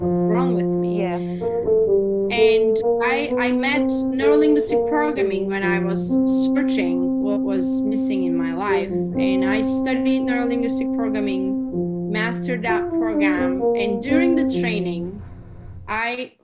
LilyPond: \new Staff \with { instrumentName = "tuba" } { \time 4/4 \tempo 4 = 128 f2. ais8 a8 | g4 a4 ais4 b4 | c'4 a4 ais4 g4 | f4 c'2.~ |
c'2~ c'8 g8 f8 c'8~ | c'1~ | c'4 f2 f'8 e'8 | d'8 c'8 ais4 c'4 f4 | }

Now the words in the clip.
what's wrong with me? Yeah and I, I met neurolinguistic programming when I was searching what was missing in my life. And I studied neurolinguistic programming, mastered that program. And during the training, I